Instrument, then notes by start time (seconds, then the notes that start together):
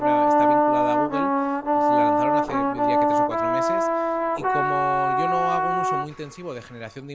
trombone
0.00 D4
1.09 C#4
1.64 D4
2.51 C#4
2.76 D4
3.30 E4
4.43 F#4